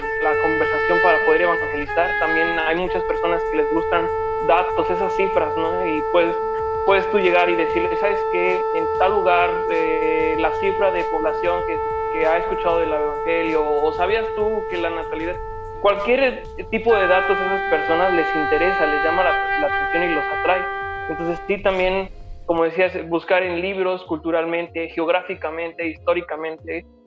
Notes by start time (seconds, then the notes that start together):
0.00 A4
1.86 G#4
2.86 A4
16.87 G4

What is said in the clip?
la conversación para poder evangelizar. También hay muchas personas que les gustan datos, esas cifras, ¿no? Y pues puedes tú llegar y decirle, ¿sabes qué? En tal lugar, eh, la cifra de población que, que, ha escuchado del Evangelio, o sabías tú que la natalidad, cualquier tipo de datos a esas personas les interesa, les llama la, atención y los atrae. Entonces sí también, como decías, buscar en libros culturalmente, geográficamente, históricamente,